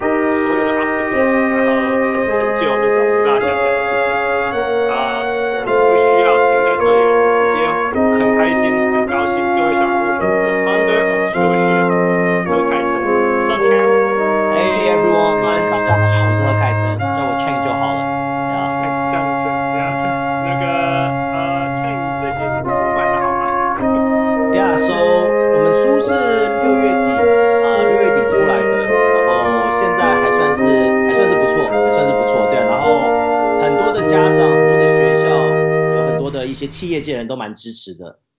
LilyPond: <<
  \new Staff \with { instrumentName = "trumpet" } { \time 4/4 \tempo 4 = 53 dis''2. f''4 | fis''4 f''4 cis''4 dis''4 | f''4 dis''4 f''8 dis''8 cis''4~ | cis''4 c''2 f''4~ |
f''1 | dis''8 cis''8 dis''2 f''4~ | f''4 dis''4 d''4 dis''4 | f''2 dis''2 | }
  \new Staff \with { instrumentName = "horn" } { \time 4/4 ais'4 c''2 cis''4~ | cis''4 c''4 ais'4 gis'8 fis'8 | f'4 ais'4 a'4 f'4 | ais'4 gis'2.~ |
gis'1~ | gis'4. ais'8 c''4 cis''4~ | cis''4. c''8 ais'8 gis'8 g'4 | c''4 ais'8 gis'8 g'2 | }
  \new Staff \with { instrumentName = "trombone" } { \time 4/4 g'2 gis'2 | ais'4 f'2 dis'4 | cis'2 c'4 cis'8 c'8 | ais8 dis'2~ dis'8 cis'4~ |
cis'2.~ cis'8. dis'16 | f'4 dis'4 gis'2 | ais'4. f'4. dis'4~ | dis'4 d'4 ais2 | }
  \new Staff \with { instrumentName = "tuba" } { \time 4/4 dis'4 c'4 gis4 cis'4 | ais4 a4 ais4 c'4 | cis'4 fis4 f4 ais8 gis8 | g4 gis4 gis,4 cis4~ |
cis1 | cis'4 c'4 gis4 cis'8 c'8 | ais8 gis8 g8 a8 ais8 b8 c'8 ais8 | gis4 ais4 dis2 | }
>>